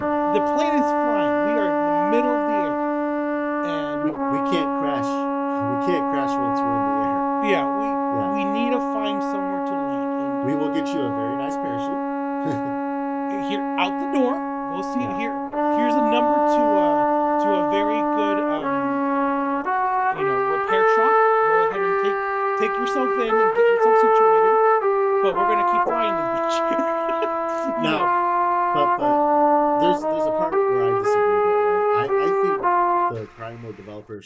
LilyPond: \new Staff \with { instrumentName = "trombone" } { \time 4/4 \tempo 4 = 58 d'1 | cis'1~ | cis'1~ | cis'2. d'4~ |
d'2 cis'4 fis'8 g'8 | a'4 g'4. a'16 ais'16 a'4 | g'8 f'8 e'2 f'4 | d'4 dis'8 g'8 gis'4 g'8 f'8 | }